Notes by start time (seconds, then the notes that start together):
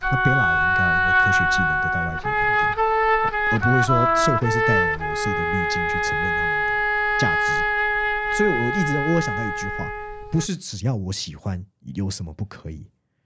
0.01 F#4
2.23 G#4
2.76 A4
3.31 G#4
3.60 F#4
3.86 E4
4.42 A4
4.99 G#4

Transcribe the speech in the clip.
那贝拉也应该要因为科学技能得到外界肯定，哦，而不会说社会是带有有色的滤镜去承认他们的价值。所以我一直我想到一句话：不是只要我喜欢，有什么不可以，